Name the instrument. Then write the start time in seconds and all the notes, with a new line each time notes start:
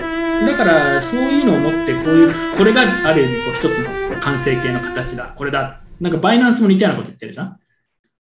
cello
0.00 E4
0.50 F4
1.01 E4
2.05 D4
2.31 E4
2.60 F4
3.09 A#4
3.61 A4
3.85 G4
4.14 F4